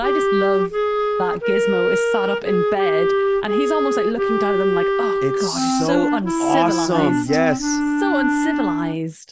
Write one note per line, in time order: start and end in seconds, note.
0.02 0.70 G4
0.70 1.39 G#4
1.40 2.42 A#4
2.42 2.76 G#4
2.76 3.44 G4
3.44 4.13 G#4
4.16 5.52 G4
5.52 5.86 C4
5.86 6.20 D4
6.23 6.91 E4
6.91 7.24 D4
7.24 7.58 C4
7.58 8.96 D4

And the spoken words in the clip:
I just love that Gizmo is sat up in bed and he's almost like looking down at them, like, "Oh It's God, he's so, so, uncivilized." awesome. Yes. so uncivilized.